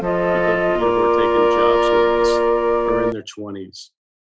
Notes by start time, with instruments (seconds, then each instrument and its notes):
0.00 bassoon F3, clarinet F4, oboe A4, flute D#5
0.79 bassoon A#3, oboe A#4, flute D5